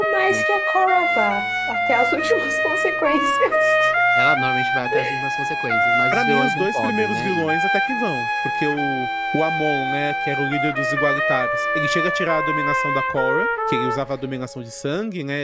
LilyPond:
\new Staff \with { instrumentName = "trumpet" } { \time 4/4 \tempo 4 = 137 dis''2 f''4 fis''4 | f''4 dis''2 cis''4 | dis''4 f''4 g''4 gis''4~ | gis''4 f''4 g''4 gis''4~ |
gis''4 g''4 gis''2 | g''1 | f''8 dis''8 d''8 dis''8 d''2 | c''2 ais'4 a'4 | }